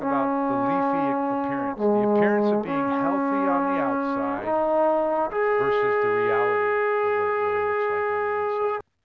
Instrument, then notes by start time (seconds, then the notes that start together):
trombone
0.00 C#4
1.76 G#3
2.65 C#4
4.42 D#4
5.31 G#4